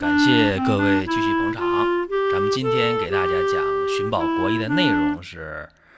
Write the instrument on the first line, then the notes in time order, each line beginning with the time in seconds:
clarinet
0.00 D4
0.54 C4
0.76 D4
1.04 E4
1.57 F4
2.08 G4
2.60 A4
3.08 G4
4.17 E4
4.65 D4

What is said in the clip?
感谢各位继续捧场。咱们今天给大家讲寻宝国医的内容是